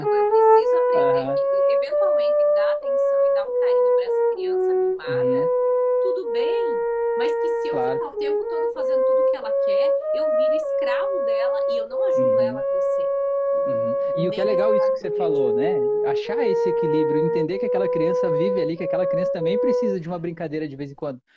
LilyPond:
\new Staff \with { instrumentName = "horn" } { \time 4/4 \tempo 4 = 96 gis'8 a'8 b'4 cis''4 d''4~ | d''8 cis''4 b'4 ais'8 fis'4 | b'2 ais'2~ | ais'4 gis'8 ais'8 c''4 cis''4 |
dis''4 cis''2 c''4 | cis''2. c''4 | gis'2 ais'2 | b'2 cis''4 b'4 | }